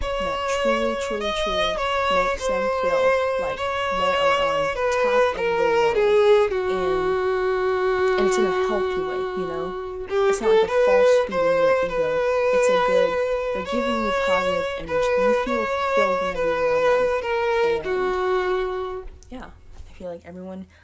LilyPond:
\new Staff \with { instrumentName = "violin" } { \time 4/4 \tempo 4 = 101 cis''2 dis''4 cis''4 | c''2 cis''2 | b'4 ais'4 gis'4 fis'4~ | fis'1~ |
fis'4 g'8 a'8 b'4 c''4 | b'2. cis''4~ | cis''4 b'4 cis''4. b'8~ | b'4 ais'4 fis'2 | }